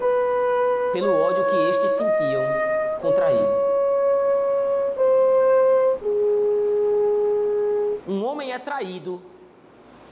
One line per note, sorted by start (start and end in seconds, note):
0.00 1.00 B4
1.00 1.98 C#5
1.98 2.98 D#5
3.01 4.96 C#5
4.96 5.96 C5
6.01 8.00 G#4